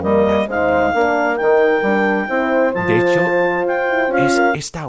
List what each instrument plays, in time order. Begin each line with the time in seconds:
0.00 bassoon G3, horn A#3 A#4, clarinet D#5
0.47 bassoon G#3, horn D#4 C5, clarinet F5
0.94 bassoon A#3, horn D4 A#4
1.36 bassoon D#3, horn D#4, clarinet G5
1.82 bassoon G3, horn D4
2.27 bassoon C4, horn E4 C5
2.73 bassoon F3, horn F4, clarinet A5
3.65 bassoon F4, clarinet G5
3.89 horn E4
4.08 bassoon C#4, horn F4, clarinet F5
4.34 horn A#4